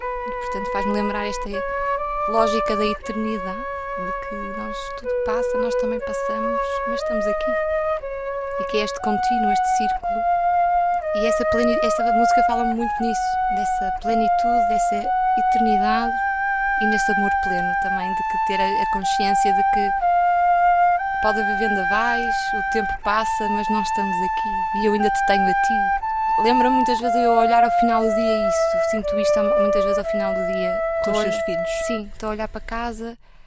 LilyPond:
\new Staff \with { instrumentName = "flute" } { \time 4/4 \tempo 4 = 60 b'4. cis''8 d''4 cis''4~ | cis''4 b'4 cis''4 dis''4 | cis''4 fis''4 f''4 dis''4 | f''8 fis''16 gis''16 fis''4 f''4 fis''4 |
g''2 a''4 g''4 | f''4 g''2 a''4~ | a''4 g''4 a''4 f''4 | e''4 d''4 e''2 | }